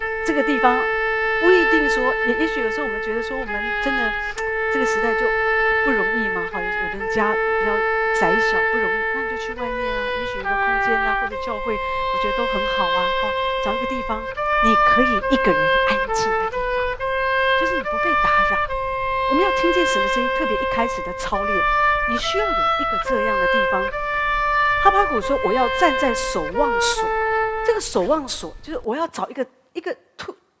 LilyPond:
\new Staff \with { instrumentName = "oboe" } { \time 4/4 \tempo 4 = 69 a'1 | gis'4 a'2~ a'8 gis'8 | a'2. b'4 | g'4 c''2.~ |
c''8 d''4 c''4 a'8 b'8 c''8~ | c''8 d''4 c''2~ c''8~ | c''8 d''4 e''4 c''4 d''8~ | d''4 c''4. ais'8 a'4 | }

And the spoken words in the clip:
这个地方不一定说，也也许有时候我们觉得说，我们真的这个时代就不容易嘛。哈，有有的人家比较。窄小不容易，那你就去外面啊。也许有一个空间呐、啊，或者教会，我觉得都很好啊。哈，找一个地方，你可以一个人安静的地方，就是你不被打扰。我们要听见神的声音，特别一开始的操练，你需要有一个这样的地方。哈巴谷说：“我要站在守望所。”这个守望所就是我要找一个一个突